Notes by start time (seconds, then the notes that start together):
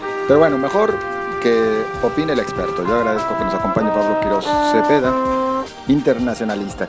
0.01 G4
2.84 F4
3.15 E4
3.80 D#4
4.43 D4
5.02 C4